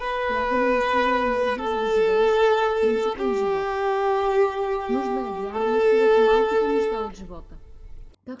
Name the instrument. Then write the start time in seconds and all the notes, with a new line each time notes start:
violin
0.00 B4
1.57 A4
3.18 G4
5.52 A4